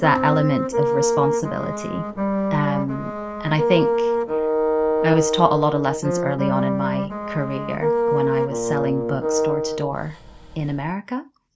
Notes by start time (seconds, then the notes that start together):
0.00 C4
0.72 A#3
1.42 G#3
2.16 G3
2.87 G#3
3.56 A#3
4.26 D#3
6.01 F3
6.37 G3
7.08 G#3
7.79 A#3
8.48 A#2
9.20 D#3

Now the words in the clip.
that element of responsibility. Um, and I think I was taught a lot of lessons early on in my career when I was selling books door to door in America.